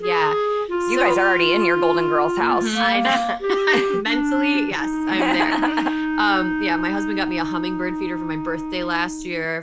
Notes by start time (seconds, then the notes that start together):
0.00 G#4
0.68 F4
2.72 A#3
3.40 G4
4.04 D4
4.74 D#4